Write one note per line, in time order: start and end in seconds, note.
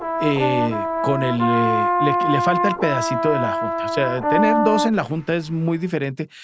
0.00 0.35 E4
0.39 0.70 D4
0.70 1.39 E4
1.39 2.78 F4
2.81 4.21 E4
4.21 4.91 D4